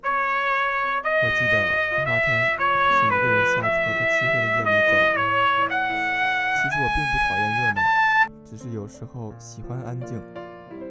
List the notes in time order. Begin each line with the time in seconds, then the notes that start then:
0.03 C#5
1.03 D#5
2.05 E5
2.58 C#5
3.10 B4
3.62 E5
4.65 D#5
5.16 C#5
5.70 F#5
6.70 G#5
7.75 A5